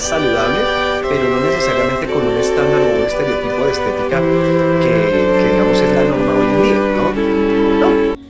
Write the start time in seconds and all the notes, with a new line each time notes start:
0.00 B3 G4 D5 G5
1.02 C4 C5 E5
2.06 F#4 A4 D5
3.09 B3 G4 B4
4.09 E3 E4 C5
5.11 F#3 D4 A4
6.12 G3 G4 B4
6.91 F#4
7.13 C#4 E4 A4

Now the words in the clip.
saludable, pero no necesariamente con un estándar o un estereotipo de estética que, que digamos es la norma hoy en día, ¿no? No,